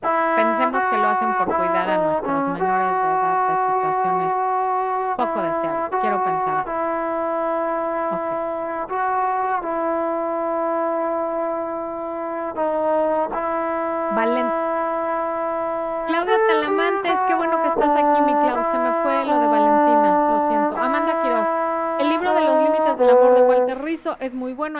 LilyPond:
\new Staff \with { instrumentName = "trombone" } { \time 4/4 \tempo 4 = 81 e'4 fis'4 e'8 dis'8 cis'8 fis'8~ | fis'2. e'4 | fis'4 e'2. | fis'4 e'2.~ |
e'4 dis'4 e'2~ | e'2 a'8 g'8 fis'8 e'8 | d'4 e'4 d'2 | e'2 dis'4 b4 | }